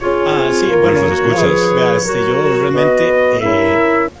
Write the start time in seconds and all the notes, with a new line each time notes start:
0.00 C#4 F4 G#4 C#5
0.35 C4
0.68 A#3 A#4
1.07 F#4
1.34 F3 G#4 B4
2.03 F#3 F#4 A#4
2.73 B3 B4 D#5
3.40 C#4 E4 A#4 E5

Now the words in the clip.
Ah, sí, bueno. Escuchas. no, vea, este, yo realmente eh,